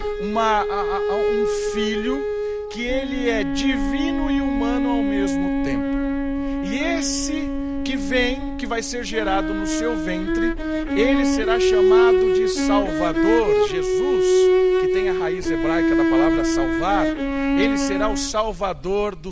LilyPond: \new Staff \with { instrumentName = "viola" } { \time 4/4 \tempo 4 = 105 gis'1~ | gis'4 cis'2.~ | cis'1~ | cis'1 |
dis'2 e'8 dis'8 cis'4 | fis'2 cis'8 dis'8 e'8 gis'8 | fis'2. e'4~ | e'4. dis'8 cis'2 | }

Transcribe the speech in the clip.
uma, a, a, um filho, que ele é divino e humano ao mesmo tempo. E esse que vem, que vai ser gerado no seu ventre, ele será chamado de Salvador, Jesus, que tem a raiz hebraica da palavra salvar, ele será o salvador do